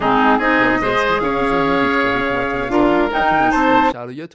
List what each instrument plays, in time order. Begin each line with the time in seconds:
0.00 bassoon G#3, clarinet C4, oboe D#4, flute G#4
0.38 bassoon C4, clarinet D#4, oboe G#4, flute D#5
0.80 bassoon G#3, clarinet G#4, oboe C5
1.19 bassoon C#4, oboe C#5, flute F5
2.68 bassoon D4, clarinet F4, oboe A#4
3.10 clarinet D#4, bassoon D#4, flute G5
3.51 bassoon C4, oboe C5, flute A5